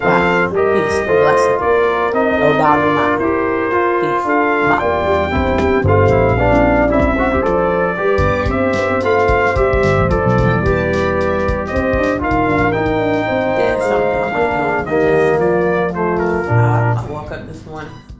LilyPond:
<<
  \new Staff \with { instrumentName = "trumpet" } { \time 4/4 \tempo 4 = 113 f''4 dis''2 d''4 | dis''4 d''4 c''2 | f''4 g''2 f''4~ | f''4 e''4 d''2 |
e''4 f''4 e''4 d''4~ | d''2 dis''4 f''4 | g''2 f''2 | dis''4 d''4 c''8 ais'4. | }
  \new Staff \with { instrumentName = "horn" } { \time 4/4 a'4 ais'4 c''4 ais'4~ | ais'8 a'8 ais'2. | a'4 d''4 c''8 g'8 c''4 | d''4. c''4. b'4 |
c''1 | b'2 c''4 ais'4~ | ais'4 c''2 ais'8 gis'8 | g'4 f'2. | }
  \new Staff \with { instrumentName = "trombone" } { \time 4/4 c'4 g'4 f'2 | dis'4 f'4 g'4 f'4~ | f'2 e'4 f'8 e'8 | d'4 e'8 fis'16 g'16 a'4 g'4~ |
g'4 f'4 g'4 a'4 | g'2. f'4 | dis'2. d'4 | ais2 a4 d'4 | }
  \new Staff \with { instrumentName = "tuba" } { \time 4/4 f4 g4 a4 ais4 | c'4 d'4 e'4 f'4 | d'4 ais8 g8 c'4 a4 | b4 c'4 f4 g4 |
c'8 b16 c'16 a4 g4 f4 | g2 c'8 d'8 dis'8 d'8 | dis'8 d'8 c'8 ais8 gis4 ais4 | dis4 f2 ais,4 | }
>>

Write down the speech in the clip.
body. Peace and blessing. No doubt in mind. Peace. I'm out. There's something I want to get off my chest today. I, I woke up this morning